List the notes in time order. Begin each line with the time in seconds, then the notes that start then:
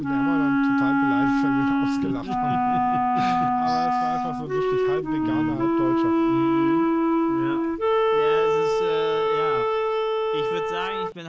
0.00 C#4
2.25 B3
4.46 F#4
5.02 D#4
5.56 E4
7.78 A4